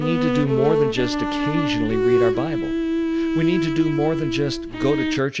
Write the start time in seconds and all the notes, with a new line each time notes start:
0.00 B3
0.47 A3
0.96 D4
1.90 F#4
2.34 E4
4.73 D#4